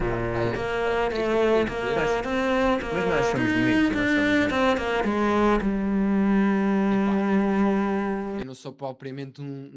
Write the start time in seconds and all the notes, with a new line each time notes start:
0.00 A#2
0.55 A#3
1.11 A3
1.68 A#3
2.24 C4
2.81 A#3
3.36 D#4
3.93 D4
4.50 C4
4.77 A#3
5.04 G#3
5.61 G3